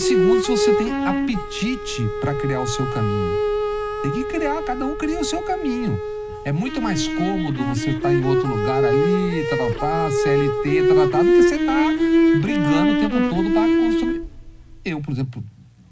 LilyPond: \new Staff \with { instrumentName = "viola" } { \time 4/4 \tempo 4 = 135 fis'4 gis'4 cis'4 gis'4~ | gis'1~ | gis'1~ | gis'2. dis'4~ |
dis'4 cis'8 dis'8 f'8 fis'8 gis'4~ | gis'4 ais'4 gis'2 | fis'4 f'4 dis'4 e'4 | d'4. b8 e'2 | }